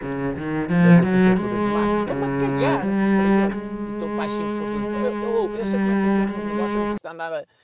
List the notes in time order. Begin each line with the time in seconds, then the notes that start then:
0.02 C#3
0.37 D#3
0.69 F3
1.03 F#3
1.36 G#3
2.10 C#3
2.80 G3
3.51 G#3
5.60 G3
6.28 G#3